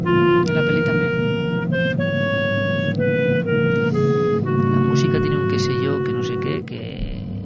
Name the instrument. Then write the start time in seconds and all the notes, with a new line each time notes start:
clarinet
0.03 F4
0.45 A#4
1.71 C5
1.98 C#5
2.97 B4
3.44 A#4
3.92 G#4
4.43 F#4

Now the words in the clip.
Y la peli también. La música tiene un qué sé yo, que no sé qué, que...